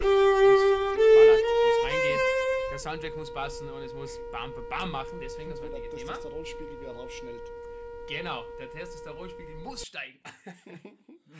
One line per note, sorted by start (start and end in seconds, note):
0.02 0.96 G4
0.96 1.42 A4
1.42 1.88 A#4
1.88 2.81 C5
2.81 9.84 A#4